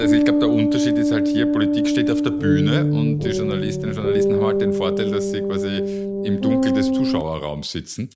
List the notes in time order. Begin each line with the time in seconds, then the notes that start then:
0.00 D4
2.39 D3
3.21 F#3
4.02 G3
6.41 C4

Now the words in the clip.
Also ich glaube, der Unterschied ist halt hier, Politik steht auf der Bühne und die Journalistinnen und Journalisten haben halt den Vorteil, dass sie quasi im Dunkel des Zuschauerraums sitzen.